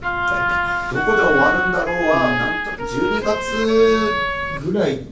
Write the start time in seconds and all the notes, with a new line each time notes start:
0.02 F4
0.93 F#4
1.85 G#4
2.78 A#4
3.21 C5
3.67 C#5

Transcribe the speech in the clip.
みたいな。どこで終わるんだろうは、なんと12月ぐらい。